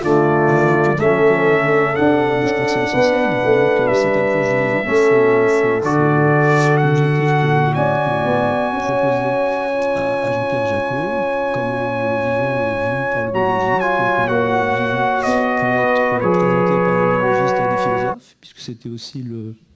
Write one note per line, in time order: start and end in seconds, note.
0.00 0.99 D3
0.00 0.98 A3
0.00 0.97 F4
0.00 1.00 D5
0.98 1.96 A3
0.98 1.95 C#4
0.98 2.91 A4
0.98 1.95 E5
1.95 4.84 D4
1.95 2.43 D4
1.95 3.87 F#5
2.43 2.91 C#4
2.92 3.42 B3
2.92 4.85 B4
3.44 3.89 A3
3.87 4.86 G3
3.87 5.80 E5
4.84 5.82 A3
4.84 5.81 C#4
4.84 7.76 A4
5.82 7.76 D3
5.82 9.71 F#4
5.82 6.77 D5
6.77 7.74 F#5
7.74 8.24 C#4
7.74 8.72 D5
7.74 13.30 G#5
8.24 8.72 B3
8.72 13.32 C#4
8.72 15.75 C#5
9.71 13.34 F4
13.33 14.28 F#3
13.33 13.81 F#4
13.33 13.80 A#5
13.80 14.27 F4
13.80 14.28 G#5
14.27 15.25 A#3
14.27 16.21 F#4
14.27 15.22 F#5
15.22 16.21 B3
15.22 16.19 D#5
15.75 18.14 B4
16.20 17.18 F3
16.20 17.19 G#4
16.20 18.14 C#5
17.18 18.14 F#3
17.18 18.14 F#4